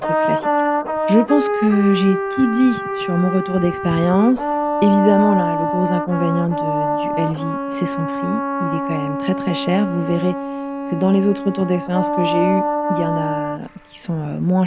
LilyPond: \new Staff \with { instrumentName = "trombone" } { \time 4/4 \tempo 4 = 141 dis'4 d'4 dis'4 gis'4 | g'1~ | g'2~ g'16 d'4.~ d'16~ | d'2~ d'16 cis'4 d'8.~ |
d'4~ d'16 cis'2~ cis'8.~ | cis'1~ | cis'1 | d'1 | }